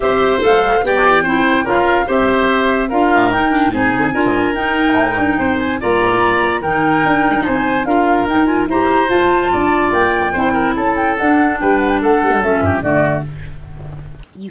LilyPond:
<<
  \new Staff \with { instrumentName = "flute" } { \time 4/4 \tempo 4 = 145 e''4 f''4 g''2 | f''4 e''2 f''4 | g''4 gis''2 g''4~ | g''4. gis''8 ais''2 |
g''2 gis''4 f''4 | g''8 gis''8 ais''4 a''2 | g''2 a''8 g''8 fis''4 | g''8 fis''16 g''16 fis''4 e''4 d''4 | }
  \new Staff \with { instrumentName = "oboe" } { \time 4/4 c''2 d''4 c''4 | ais'4 c''2 ais'4~ | ais'4 gis'4 ais'2~ | ais'4 c''4 d''2 |
ais'2 c''4 ais'4~ | ais'4 c''2 d''4~ | d''4 c''8 ais'8 a'2 | b'4 a'4. g'8 fis'4 | }
  \new Staff \with { instrumentName = "clarinet" } { \time 4/4 g'4 a'4 g'4 e'4 | f'4 g'2 f'4 | dis'8 d'8 dis'4 f'4 dis'4~ | dis'2 f'2 |
dis'2. f'4 | dis'8 f'8 g'4 f'2~ | f'4 e'2 d'4~ | d'2 cis'4 a4 | }
  \new Staff \with { instrumentName = "tuba" } { \time 4/4 c'4 a4 b4 c'4 | cis'4 c'2 d'4 | dis'4 c'4 d'4 dis'4~ | dis'8 d'8 c'4 ais2 |
dis4 d'4 c'4 d'4 | dis'4 e'4 f'4 d'4 | ais4 c'4 cis'4 d'4 | g4 a8 g8 a8 g,8 d4 | }
>>